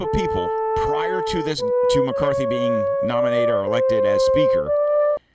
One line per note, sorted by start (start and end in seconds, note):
0.01 1.56 A4
1.58 2.08 B4
2.08 3.11 C#5
3.11 3.63 D5
3.63 4.66 C5
4.66 5.17 D5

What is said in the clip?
of people prior to this to McCarthy being nominated or elected as speaker